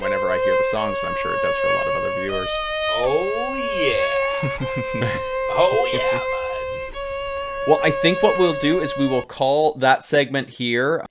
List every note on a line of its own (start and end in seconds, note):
0.00 0.76 C5
0.76 2.29 C#5
2.29 3.05 D#5
3.05 4.59 C#5
4.60 6.91 C5
6.93 9.24 C#5